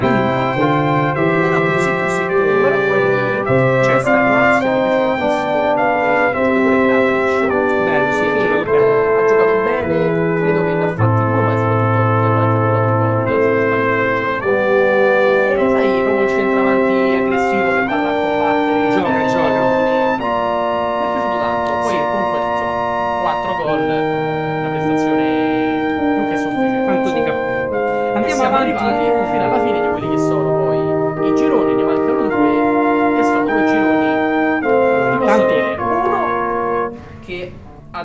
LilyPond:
<<
  \new Staff \with { instrumentName = "trumpet" } { \time 4/4 \tempo 4 = 52 g''4 e''4 d''4 e''8 f''8 | g''4 f''8 e''4 d''4 c''8~ | c''8 b'4 a'2 c''8~ | c''8 d''4 e''4. f''8 g''8~ |
g''8 a''4 ais''2~ ais''8~ | ais''8 g''2.~ g''8 | f''2 dis''2 | f''4 g''4 f''8 dis''8 cis''4 | }
  \new Staff \with { instrumentName = "horn" } { \time 4/4 c''2~ c''8 b'8 c''8 d''8 | c''8 d''8 b'8 g'4. gis'8 a'8~ | a'8 gis'4 e'2~ e'8~ | e'8 g'2. ais'8~ |
ais'8 c''4 d''2~ d''8~ | d''8 ais'2~ ais'8 c''4~ | c''4 ais'8 gis'8 g'4 ais'4~ | ais'2 c''4 ais'4 | }
  \new Staff \with { instrumentName = "trombone" } { \time 4/4 e'8 f'8 g'2~ g'8 f'8 | dis'8 d'4 c'4 d'4 e'8~ | e'4 d'8 c'2~ c'8~ | c'8 b4 c'2 d'8~ |
d'8 dis'4 f'2~ f'8~ | f'8 dis'2.~ dis'8~ | dis'4 d'4 dis'4 g'4 | f'4 dis'4 c'4 f'4 | }
  \new Staff \with { instrumentName = "tuba" } { \time 4/4 c8 d8 e8 f8 g4 c8 c'8~ | c'8 b4 c'4 b4 a8~ | a8 e4 a,2 a8~ | a8 g4 c'2 d'8~ |
d'8 c'4 ais2~ ais8~ | ais8 dis4 dis'4 d'8 c'8 ais8 | gis4 ais4 dis4 dis'4 | d'4 dis'4 a4 ais4 | }
>>